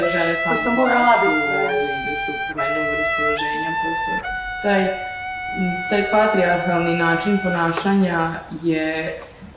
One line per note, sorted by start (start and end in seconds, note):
0.01 0.85 E5
0.85 1.68 F5
1.68 2.53 G5
2.57 3.36 E5
3.36 4.21 A5
4.23 7.61 F#5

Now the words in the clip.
da žene koje samo samo rade sve. i da su promenljivog raspoloženja, prosto taj, taj patrijarhalni način ponašanja je